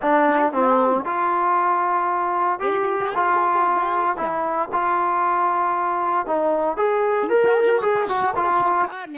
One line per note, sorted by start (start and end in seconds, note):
0.01 0.52 D4
0.52 1.04 C4
1.04 2.59 F4
2.59 3.11 G4
3.15 4.16 F4
4.16 4.69 E4
4.72 6.26 F4
6.26 6.77 D#4
6.77 7.29 G#4
7.29 7.81 A#4
7.81 8.07 G#4
8.08 8.34 F#4
8.36 8.88 F4